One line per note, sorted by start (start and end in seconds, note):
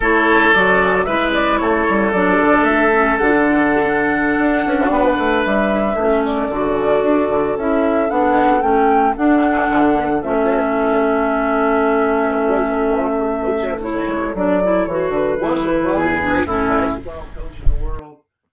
0.00 0.53 A3
0.00 0.54 E4
0.00 1.05 A4
0.00 0.53 C#5
0.53 1.07 F#3
0.53 1.07 F#4
0.53 1.04 D5
1.04 1.60 G#3
1.04 2.13 E4
1.04 1.59 B4
1.04 1.31 E5
1.33 1.57 D5
1.57 1.87 A3
1.57 4.92 A4
1.57 2.10 C#5
1.89 2.13 G3
2.12 2.39 F#3
2.12 2.92 D4
2.12 2.63 D5
2.40 2.62 D3
2.62 3.15 A3
2.62 3.17 E5
2.92 3.19 C#4
3.17 4.37 D3
3.17 5.98 D4
3.17 5.43 F#5
4.37 4.64 D4
4.65 4.90 C#4
4.90 5.16 B3
4.90 5.97 B4
5.18 5.45 A3
5.43 5.95 G3
5.43 6.23 E5
5.95 6.48 A3
5.95 6.52 C#4
5.95 15.93 A4
6.25 7.58 D5
6.49 7.02 D3
6.49 7.58 F#4
7.02 7.29 D4
7.29 7.56 D3
7.56 8.09 C#4
7.56 8.09 E4
7.56 8.09 E5
8.09 8.62 B3
8.09 8.61 D4
8.09 8.62 F#5
8.61 9.15 A3
8.61 9.14 C#4
8.61 9.15 G5
9.16 10.22 D4
9.16 9.69 D4
9.16 10.21 F#5
9.69 10.22 D3
10.21 14.07 A3
10.21 13.80 C#4
10.21 13.79 E5
13.80 14.34 E4
13.80 14.35 C#5
14.07 14.33 G#3
14.34 14.87 F#3
14.34 14.62 D4
14.34 14.85 D5
14.63 14.89 E4
14.85 15.09 E3
14.85 15.38 F#4
14.85 15.12 C#5
15.09 15.36 D3
15.09 16.45 B4
15.38 15.93 E3
15.38 16.18 E4
15.93 16.45 E2
15.93 16.46 G#4
16.20 16.46 D4
16.45 16.98 A2
16.45 16.99 C#4
16.45 16.99 E4
16.45 16.98 A4